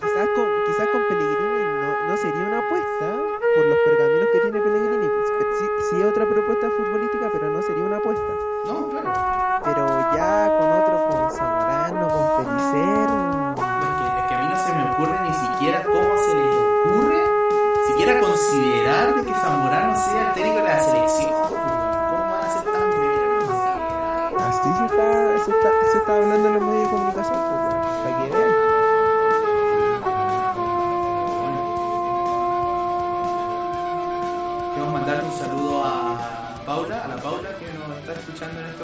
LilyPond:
\new Staff \with { instrumentName = "trombone" } { \time 4/4 \tempo 4 = 53 gis'2. ais'4 | gis'1 | fis'8 e'8 dis'4 e'8 dis'8 cis'4 | fis'2 gis'2~ |
gis'4 fis'4 dis'4 e'4 | gis'8. fis'16 e'8 fis'8 gis'8 a'8 gis'8 fis'8 | e'4 a'4 gis'8 fis'8 f'4~ | f'1 | }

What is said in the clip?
quizás con quizás con Pellegrini no, no sería una apuesta por los pergaminos que tiene Pellegrini. Sí, sí es otra propuesta futbolística, pero no sería una apuesta. no, claro. Pero ya con otro, con Zamorano, con Pelicer. No, pues es que, es que a mí no se me ocurre ni siquiera cómo se les ocurre siquiera considerar de que Zamorano sea el técnico de la selección. pues, weón. ¿Cómo van a ser tan huevones? Así se está, se está, se está hablando en los medios de comunicación, pues bueno, para que vean. Bueno. Queremos mandarle un saludo a Paula, a la Paula que nos está escuchando en este